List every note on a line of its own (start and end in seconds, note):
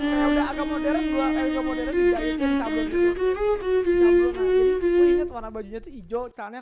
0.00 0.48 D4
0.52 1.92 D#4
1.92 2.16 F4
2.18 2.38 D#4
2.38 2.62 C#4
2.65 2.89 D#4
2.91 3.15 F4
3.16 3.35 F#4
3.35 3.59 G#4
3.61 3.84 F#4
3.84 4.32 F4
4.34 4.80 F#4
4.80 5.28 F4